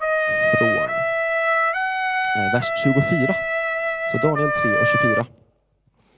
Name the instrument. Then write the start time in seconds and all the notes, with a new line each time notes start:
trumpet
0.00 D#5
0.87 E5
1.74 F#5
2.61 E5
4.34 D5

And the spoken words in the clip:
från eh, vers 24. Så Daniel 3 och 24.